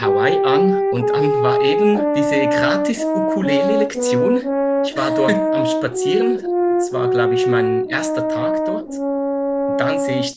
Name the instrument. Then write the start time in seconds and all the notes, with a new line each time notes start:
horn
0.02 G4
0.99 G#4
1.96 D4
2.96 D#4
3.40 C#4
3.94 B3
4.41 C#4
4.91 D#4
5.91 F#4
6.42 F4
6.89 F#4
7.86 D#4
8.86 C#4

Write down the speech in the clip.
Hawaii an und dann war eben diese gratis Ukulele-Lektion. Ich war dort am Spazieren. Es war, glaube ich, mein erster Tag dort. Und dann sehe ich